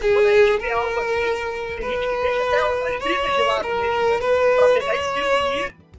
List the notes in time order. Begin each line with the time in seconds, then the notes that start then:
0.01 G#4
0.59 A#4
1.81 B4
2.99 C#5
3.62 A#4
4.21 B4
4.80 C#5